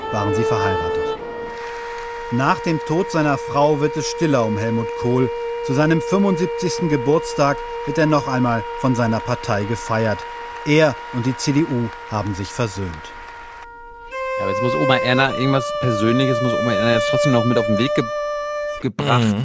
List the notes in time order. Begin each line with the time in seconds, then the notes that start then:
0.00 A4
1.19 A#4
14.11 C5
15.28 D5